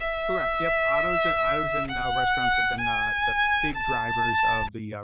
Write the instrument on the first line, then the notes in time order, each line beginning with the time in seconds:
violin
0.00 E5
1.88 F#5
2.77 G#5
3.74 A5